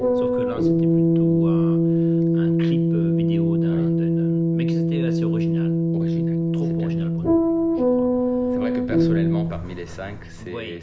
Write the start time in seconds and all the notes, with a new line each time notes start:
0.00 B3
0.57 E3
7.25 E4
7.77 B3
8.91 E3